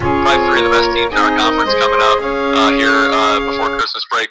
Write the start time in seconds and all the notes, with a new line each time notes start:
0.00 C#4 F4 G#4 C#5
0.26 C4
0.54 A#3 A#4
1.10 C4 D#4 G#4 D#5
1.41 A#4
1.65 G#3 G#4 C5
2.18 C#4 C#5 F5